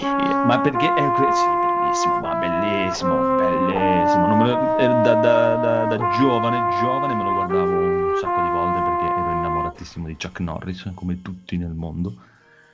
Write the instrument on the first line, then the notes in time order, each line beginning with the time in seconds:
trombone
0.00 C#4
0.73 F4
2.23 E4
2.99 C4
3.78 D4
4.49 D#4
6.00 F4
7.49 G4
8.24 F4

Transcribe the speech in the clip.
mia. Ma perché è que- sì, bellissimo, ma bellissimo, bellissimo. Lo- eh, da, da- da- da giovane, giovane me lo guardavo un sacco di volte perché ero innamoratissimo di Chuck Norris, come tutti nel mondo.